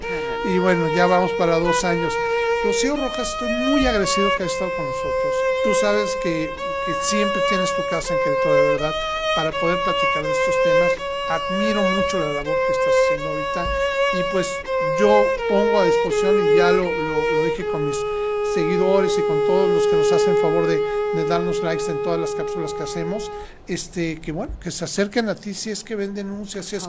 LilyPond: \new Staff \with { instrumentName = "violin" } { \time 4/4 \tempo 4 = 82 ais'2~ ais'16 b'16 ais'4. | dis''4. cis''8 c''2~ | c''4 cis''2 c''4 | dis''4 cis''4 c''4 cis''4~ |
cis''4 c''4 cis''2 | c''4 ais'4 gis'4 ais'4 | gis'1~ | gis'1 | }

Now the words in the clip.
Claro. Y bueno, ya vamos para dos años. Rocío Rojas, estoy muy agradecido que hayas estado con nosotros. Tú sabes que, que siempre tienes tu casa en Querétaro, de verdad, para poder platicar de estos temas. Admiro mucho la labor que estás haciendo ahorita y pues yo pongo a disposición y ya lo, lo, lo dije con mis seguidores y con todos los que nos hacen favor de, de darnos likes en todas las cápsulas que hacemos, este que bueno, que se acerquen a ti si es que ven denuncias, si es